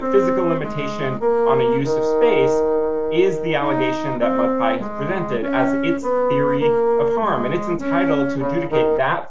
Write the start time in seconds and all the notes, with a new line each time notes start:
0.00 C4
0.63 G#3
1.19 A#3
1.84 D#3
3.60 D#4
4.19 C4
4.79 G#3
5.40 C#4
6.02 B3
6.59 A#3
7.22 G#3
7.78 C#4
8.39 C#3
8.69 D#3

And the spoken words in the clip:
physical limitation on a use of space is the allegation that MudPie has presented as its theory of harm, and it's entitled to adjudicate that